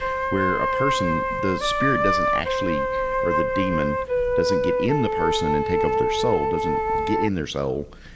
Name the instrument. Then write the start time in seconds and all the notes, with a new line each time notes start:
flute
0.00 C5
1.60 D5
2.44 C5
4.07 B4
4.88 A4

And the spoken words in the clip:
where a person, the spirit doesn't actually, or the demon doesn't get in the person and take over their soul. Doesn't get in their soul.